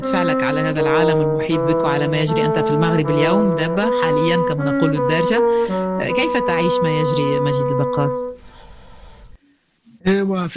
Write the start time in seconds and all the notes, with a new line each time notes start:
0.00 C4
0.74 D#3
1.49 E3
2.26 A3
3.02 E3
3.79 B3
4.56 C#4
4.94 B3
5.32 A#3
5.67 F#3
6.06 B3